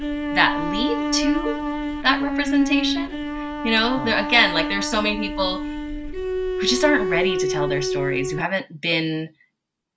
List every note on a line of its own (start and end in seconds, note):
0.00 2.03 D4
2.06 3.07 C#4
3.11 6.13 D4
6.13 8.41 F#4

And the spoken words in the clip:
that lead to that representation. You know, oh. there, again, like there's so many people who just aren't ready to tell their stories, who haven't been